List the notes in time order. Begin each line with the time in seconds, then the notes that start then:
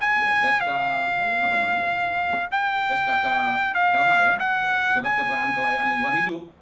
0.00 G#5
0.60 F5
2.51 G5
3.74 F5
4.39 F#5
5.03 G#5